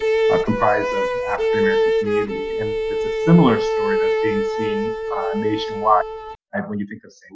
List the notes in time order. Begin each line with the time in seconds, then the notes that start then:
0.00 A4
0.46 B4
1.37 A4
2.05 G#4
2.27 A4